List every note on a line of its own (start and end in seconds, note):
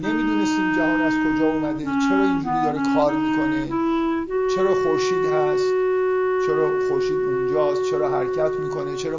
0.00 1.82 D#4
1.82 2.43 C#4
2.43 2.73 B3
2.73 3.03 C#4
3.04 3.65 D#4
3.67 4.26 E4
4.26 9.16 F#4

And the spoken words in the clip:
نمی‌دونستیم جهان از کجا اومده چرا اینجوری داره کار می‌کنه چرا خورشید هست چرا خورشید اونجاست چرا حرکت می‌کنه چرا